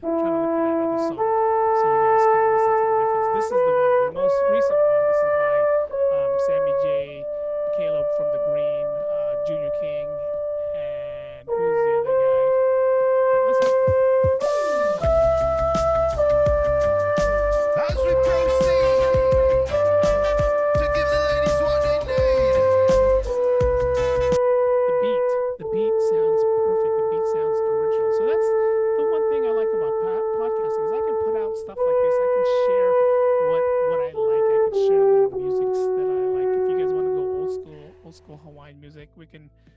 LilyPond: \new Staff \with { instrumentName = "horn" } { \time 4/4 \tempo 4 = 51 e'4 a'2 b'8 cis''8 | d''4 cis''4 d''2~ | d''4.~ d''16 ais'8 c''4.~ c''16~ | c''16 d''8 e''4 d''4. c''8.~ |
c''8. d''2 c''4 b'16~ | b'4.~ b'16 a'2~ a'16~ | a'2. b'4~ | b'4 a'8 g'8 fis'2 | }